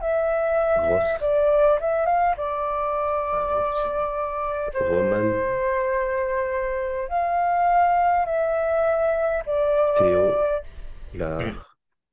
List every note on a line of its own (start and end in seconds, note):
0.00 1.18 E5
1.20 1.79 D5
1.80 2.05 E5
2.05 2.35 F5
2.37 4.72 D5
4.73 7.08 C5
7.08 8.25 F5
8.25 9.43 E5
9.45 10.63 D5